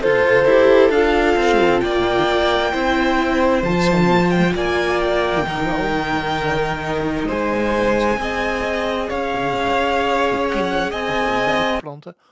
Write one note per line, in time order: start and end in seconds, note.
0.00 0.45 F4
0.00 0.45 A4
0.00 1.83 A4
0.00 0.90 C5
0.45 0.90 E4
0.45 0.92 G4
0.90 1.35 D4
0.90 2.72 F4
0.90 1.80 F5
1.36 1.81 C4
1.80 2.73 A#3
1.80 2.72 D5
1.80 3.62 G5
2.72 3.62 C4
2.72 3.63 E4
2.72 4.53 C5
3.62 4.53 F3
3.62 5.44 F4
3.62 4.30 A5
4.30 4.53 G5
4.54 5.45 A#3
4.54 5.45 D5
4.54 5.00 G#5
5.00 7.27 G5
5.44 7.27 D#3
5.44 8.16 D#4
5.44 7.27 A#4
7.27 8.17 G#3
7.27 8.18 C5
7.27 9.09 G#5
8.17 9.08 C4
8.17 11.80 G#4
8.17 9.09 D#5
9.09 10.92 C#4
9.09 10.91 C#5
9.09 10.46 F5
10.49 10.92 F#5
10.91 11.80 C4
10.91 11.80 D#5
10.91 11.80 G#5